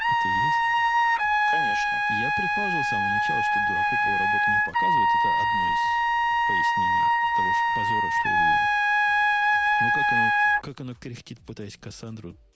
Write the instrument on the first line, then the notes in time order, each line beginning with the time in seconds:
trumpet
0.00 A#5
1.18 G#5
4.73 A#5
8.24 G#5